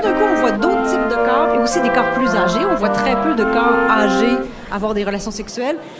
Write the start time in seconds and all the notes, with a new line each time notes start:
0.00 C4 D#4 G4 D#5
0.57 A3 C4 F4 F5
0.83 D#5
1.09 A#3 D5
1.69 E3 G4 C5
2.23 F3 A3 F4
2.51 E4
2.78 G3 A#3 D4 A#4
3.09 E4
3.34 A3 C4 F4 A4
3.61 A#3
3.93 C4 G4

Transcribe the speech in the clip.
d'un coup on voit d'autres types de corps et aussi des corps plus âgés, on voit très peu de corps âgés avoir des relations sexuelles,